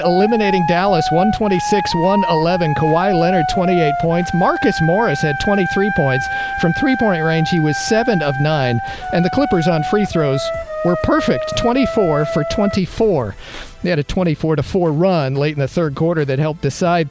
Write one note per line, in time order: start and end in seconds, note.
0.00 0.26 F#5
0.26 0.80 G#5
0.83 1.37 F#5
1.40 1.89 G#5
1.89 2.44 A#5
2.47 3.01 G#5
3.01 3.52 F#5
3.52 4.06 F5
4.09 8.99 G5
8.99 10.08 F#5
10.10 10.65 E5
10.65 11.72 D#5
11.72 12.81 E5